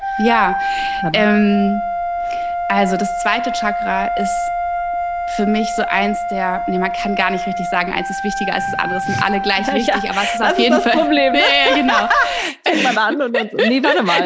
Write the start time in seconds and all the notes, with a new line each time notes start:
0.00 G5
1.14 F5
7.93 G5
10.17 F5